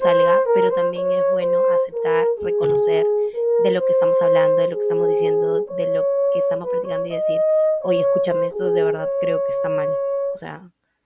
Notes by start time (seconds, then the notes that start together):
0.00 C5
0.46 A#4
0.69 C5
0.95 C#5
1.40 C5
1.92 A#4
2.37 G#4
3.33 A#4
3.78 C5
4.71 G#4
5.67 C#5
6.63 B4
6.84 C#5
7.10 D#5
7.81 C#5
8.27 C5
8.51 G#4
8.96 C#5